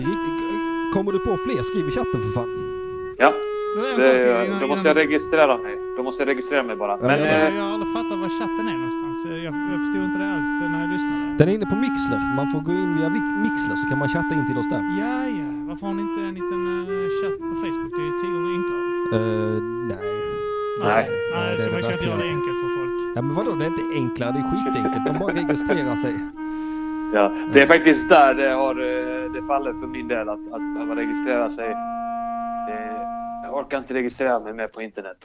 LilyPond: \new Staff \with { instrumentName = "clarinet" } { \time 4/4 \tempo 4 = 57 e'4 fis'2 gis'4 | fis'2. e'4~ | e'4 d'2 cis'4 | d'2. e'8 f'8 |
g'8 e'8 f'2 gis'4 | ais'4 f'4 e'4 c'4 | d'4 dis'2.~ | dis'4 d'4 ais2 | }